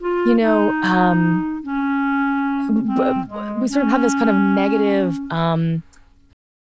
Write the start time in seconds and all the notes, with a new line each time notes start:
0.00 F4
0.39 D#4
1.62 C#4
2.84 C4
3.26 G#3
3.69 C#4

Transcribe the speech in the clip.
you know um we sort of have this kind of negative um